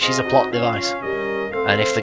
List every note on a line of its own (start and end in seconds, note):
0.00 0.51 C4
0.00 0.24 F4
0.00 0.24 G#4
0.00 0.52 D#5
0.24 0.51 D#4
0.24 0.50 F#4
0.50 1.02 C#4
0.50 1.51 C#4
0.50 1.01 F4
0.50 1.02 F5
1.02 1.49 G3
1.02 1.53 A#4
1.02 1.51 D#5
1.49 2.00 A3
1.49 2.02 C4
1.49 2.02 C5
1.49 2.02 F5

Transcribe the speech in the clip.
she's a plot device. and if they're